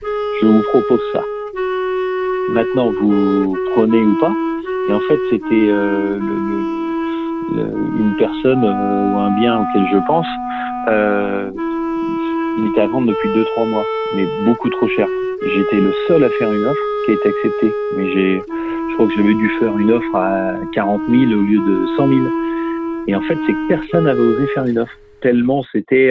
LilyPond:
\new Staff \with { instrumentName = "clarinet" } { \time 4/4 \tempo 4 = 78 gis'2 fis'2 | gis'8 fis'8 e'4 fis'4 dis'4 | e'2 dis'4 b4~ | b2. e'4~ |
e'4 a'2 fis'4 | gis'1 | e'2. dis'4 | e'2 dis'4 gis'4 | }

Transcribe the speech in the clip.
je vous propose ça. Maintenant, vous prenez ou pas. Et en fait, c'était le, une personne ou un bien auquel je pense. il était à vendre depuis 2-3 mois, mais beaucoup trop cher j'étais le seul à faire une offre qui a été acceptée. Mais j'ai, je crois que j'avais dû faire une offre à 40 000 au lieu de 100 000. Et en fait, c'est que personne n'avait osé faire une offre. Tellement c'était.